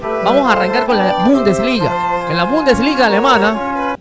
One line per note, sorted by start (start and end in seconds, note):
0.00 0.20 A3
0.00 0.43 G4
0.00 0.43 B4
0.00 0.44 E5
0.20 0.42 G3
0.43 0.89 A3
0.43 0.66 F4
0.43 0.88 C5
0.43 0.66 F5
0.66 0.89 E4
0.66 0.87 A5
0.87 1.32 B3
0.87 1.32 D4
0.87 1.33 D5
0.87 1.31 G5
1.32 1.76 C4
1.32 1.76 G4
1.32 2.65 C5
1.32 1.76 E5
1.76 2.63 F3
1.76 3.08 F4
1.76 2.21 A5
2.21 3.06 G#5
2.63 3.07 C#4
2.63 3.75 C#5
3.06 3.51 A#3
3.06 3.52 F#4
3.06 3.51 A#5
3.52 3.95 C#4
3.52 3.95 F4
3.52 3.95 G#5
3.75 3.95 B4